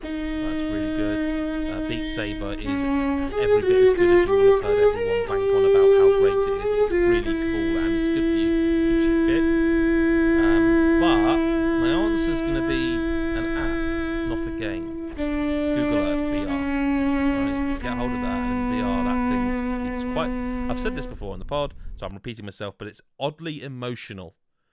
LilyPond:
\new Staff \with { instrumentName = "viola" } { \time 4/4 \tempo 4 = 91 dis'1 | cis'4 gis'8 fis'8 f'8 g'8 gis'8 ais'8 | g'2 gis'8 f'8 e'4~ | e'1~ |
e'1~ | e'2. d'4~ | d'4 cis'2 b4~ | b1 | }